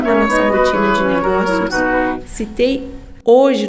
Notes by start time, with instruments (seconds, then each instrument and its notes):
0.00 bassoon A#3, clarinet C#4, oboe C#5, flute E5
0.27 bassoon B3, clarinet D#4, flute D#5
0.48 clarinet F#4, oboe B4
0.72 bassoon E3, clarinet G#4, flute C#5
0.99 clarinet C#4
1.22 bassoon F#3, clarinet F#4, oboe A#4
1.47 clarinet E4
1.69 bassoon B2, clarinet D#4, oboe F#4, flute B4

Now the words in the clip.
e da nossa rotina de negócios. Citei hoje